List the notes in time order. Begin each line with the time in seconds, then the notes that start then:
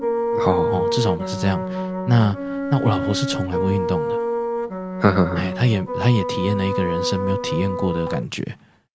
0.00 A#3
1.17 F#3
2.31 C#4
3.51 A#3
4.69 F#3
5.85 B3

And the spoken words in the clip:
好哦，至少我们是这样。那那我老婆是从来不运动的，哎，她也她也体验了一个人生没有体验过的感觉。